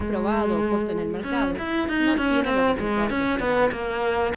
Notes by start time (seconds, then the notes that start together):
0.00 G#3
1.23 C#4
1.58 E4
1.88 D#4
2.17 C#4
2.44 C4
2.79 G#3
3.10 C#4
3.39 B3
3.71 A#3